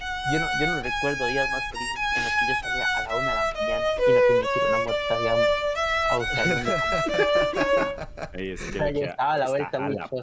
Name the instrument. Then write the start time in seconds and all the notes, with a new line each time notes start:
violin
0.00 F#5
0.83 G#5
1.74 A#5
1.95 G#5
2.62 F#5
3.09 E5
3.54 D#5
3.98 B4
4.42 C#5
4.88 D5
5.75 E5
6.19 F#5
6.64 E5
7.08 D5
7.54 C#5